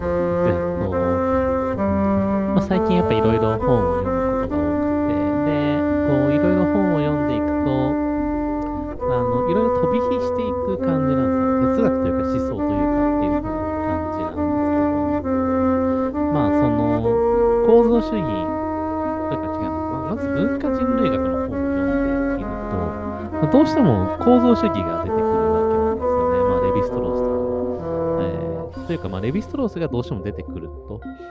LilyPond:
\new Staff \with { instrumentName = "bassoon" } { \time 4/4 \tempo 4 = 67 f4 c'4 g4 a4 | b8 c'8 d'2.~ | d'2 b2 | c'2 d'4 dis'4 |
d'4 c'4 d'4 ais4 | dis'2~ dis'8 cis'8 c'4 | cis'4 gis4 dis'4 e'4 | a4 b4 b,4 e4 | }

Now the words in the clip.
えっと、まあ、最近やっぱいろいろ本を読むことが多くて、で、こういろいろ本を読んでいくと、あの、いろいろ飛び火していく感じなんですよ。哲学というか思想というかっていう風な感じなんですけど、まあ、その、構造主義というか違うな、ままず文化人類学の本を読んでいると、どうしても構造主義が出てくるわけなんですよね。まあ、レヴィストロースとか。えーというか、まあ、レヴィストロースがどうしても出てくると。